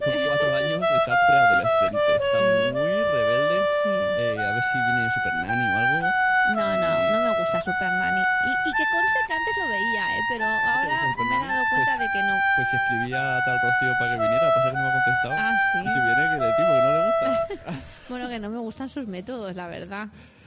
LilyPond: \new Staff \with { instrumentName = "clarinet" } { \time 4/4 \tempo 4 = 110 d''4. e''8 f''4 e''8 d''8 | cis''4 d''2. | fis''2 g''4 fis''4 | e''2 fis''2 |
a''4 ais''2 a''4 | ais''8 b''8 a''4 g''2 | fis''2 e''4 fis''4 | g''4 fis''4 e''2 | }